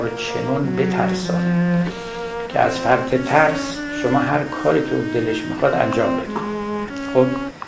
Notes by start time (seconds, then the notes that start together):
0.03 A#3
0.63 F#3
1.24 F3
1.88 A#3
2.49 C4
3.12 C#4
3.74 D4
4.34 D#4
5.61 C4
6.26 G#3
6.88 C#4